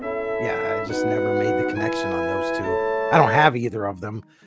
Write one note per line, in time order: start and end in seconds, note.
0.00 0.87 C#4
0.00 0.87 E4
0.00 0.86 A4
0.00 0.88 E5
0.86 1.74 B3
0.86 1.74 D#4
0.86 1.73 F#4
0.86 1.75 F#5
1.75 2.62 E4
1.75 3.47 E4
1.75 2.62 B4
1.75 2.62 G#5
2.63 3.47 A3
2.63 3.47 C#5
2.63 3.47 A5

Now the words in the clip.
yeah, I just never made the connection on those two. I don't have either of them,